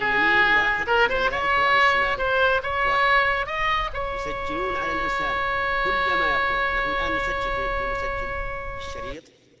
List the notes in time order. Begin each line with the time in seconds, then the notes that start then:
0.00 G#4
0.87 A#4
1.09 C5
1.31 C#5
2.18 C5
2.62 C#5
3.46 D#5
3.93 C#5